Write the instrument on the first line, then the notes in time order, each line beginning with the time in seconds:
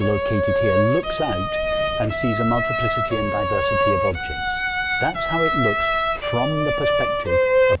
violin
0.00 C#5
1.03 D#5
2.09 E5
3.10 C#5
4.14 F#5
5.14 E5
6.21 D5
7.25 C5